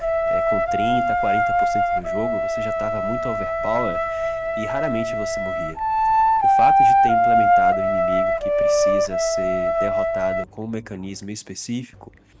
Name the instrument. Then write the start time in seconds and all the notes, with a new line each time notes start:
flute
0.00 E5
0.66 F5
2.03 E5
5.74 A5
6.41 G5
7.08 F5
7.71 E5
8.40 D5
9.09 E5